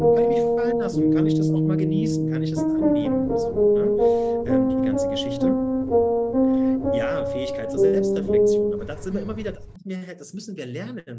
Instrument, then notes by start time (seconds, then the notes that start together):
tuba
0.00 A#3
0.93 D#3
2.56 D#4
2.81 D4
3.04 C4
3.29 A#3
3.54 G#3
3.98 A#3
4.48 C4
4.92 C#4
5.39 C4
5.90 A#3
6.33 C4
6.83 C#4
7.76 G3
8.27 G#3